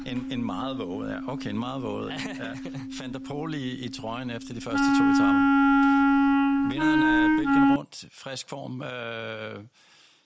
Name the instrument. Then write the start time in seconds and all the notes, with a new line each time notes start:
clarinet
0.00 C4
4.71 C#4
6.75 D#4
7.42 C#4